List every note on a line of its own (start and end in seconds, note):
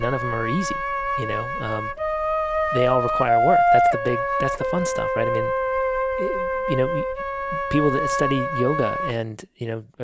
0.00 1.96 C#5
1.96 3.26 D#5
3.26 3.91 F5
3.91 4.57 C#5
4.58 7.15 C5
7.15 9.11 C#5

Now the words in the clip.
none of them are easy. You know, um, they all require work. That's the big, that's the fun stuff, right? I mean, it, you know, people that study yoga and you know